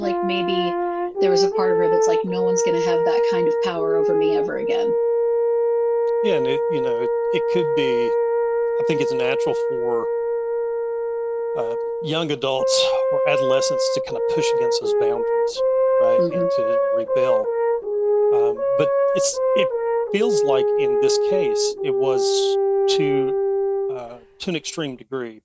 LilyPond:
\new Staff \with { instrumentName = "horn" } { \time 4/4 \tempo 4 = 80 f'4. g'8 a'4 ais'4~ | ais'4 gis'4 ais'2~ | ais'1~ | ais'1~ |
ais'8. c''2 ais'4 gis'16~ | gis'16 ais'8 c''4 cis''4 c''8 ais'8 gis'16~ | gis'8. cis''4 c''8 ais'8 gis'4~ gis'16~ | gis'4 g'2. | }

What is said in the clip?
like maybe there was a part of her that's like, no one's going to have that kind of power over me ever again. Yeah, and it you know it, it could be. I think it's natural for uh, young adults or adolescents to kind of push against those boundaries, right, and to rebel. Um, but it's it feels like in this case it was to uh, to an extreme degree,